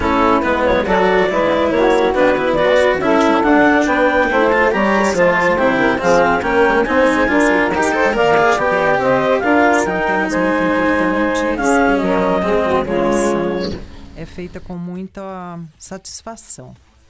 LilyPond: <<
  \new Staff \with { instrumentName = "clarinet" } { \time 4/4 \tempo 4 = 140 a'4 b'8 cis''8 d''2 | cis''4 b'4 d''4 e''4 | fis''4 g''4. a''8 ais''4 | a''4 g''4 f''4 g''4 |
gis''2 g''4 f''4 | g''4 dis''4 f''4 g''4 | gis''2. f''4 | dis''2 cis''2 | }
  \new Staff \with { instrumentName = "saxophone" } { \time 4/4 e'2 a'4 b'4 | fis'2 b'4 a'4~ | a'4 b'4 c''4 cis''4 | c''4. ais'8 gis'4 ais'4 |
c''4 ais'4. c''8 d''4~ | d''4 c''4 ais'2 | c''2. gis'4 | ais'4 gis'8 fis'8 f'2 | }
  \new Staff \with { instrumentName = "cello" } { \time 4/4 cis'4 b4 fis'4 e'4~ | e'4 d'8 e'8 fis'4 e'4 | d'2 e'8 f'8 g'4 | f'4 e'4 c'4 cis'4 |
dis'4 f'4 g'8 a'8 ais'8 gis'8 | g'2 f'4 dis'4~ | dis'2. cis'4~ | cis'4 c'4 gis2 | }
  \new Staff \with { instrumentName = "bassoon" } { \time 4/4 a4 gis4 fis4 gis4 | ais4 b2 cis'4 | d'4 b4 a4 g4 | f4 c4 f4 ais4 |
c'4 d'4 dis'4 ais4 | b4 c'4 d'4 dis'4 | gis2. cis'4 | fis4 gis4 cis2 | }
>>